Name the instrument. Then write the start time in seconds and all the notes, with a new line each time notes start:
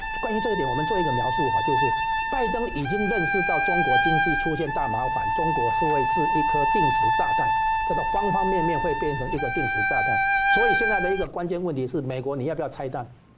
violin
0.00 A5
2.84 G5
4.66 A5
9.37 G5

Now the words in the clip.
关于这一点，我们做一个描述哈，就是拜登已经认识到中国经济出现大麻烦，中国是会是一颗定时炸弹，叫做方方面面会变成一个定时炸弹。所以现在的一个关键问题是，美国你要不要拆弹